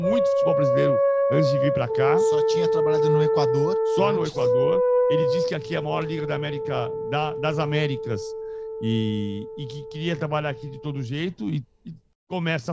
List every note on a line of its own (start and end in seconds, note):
0.00 1.86 C#5
1.86 4.34 A4
4.34 5.55 B4
5.55 11.12 A4